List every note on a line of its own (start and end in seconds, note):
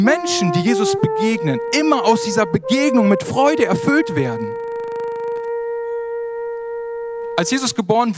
0.03 0.66 F4
0.66 0.98 G4
0.98 1.30 A4
1.30 2.60 A#4
2.62 3.24 C5
3.24 7.81 A#4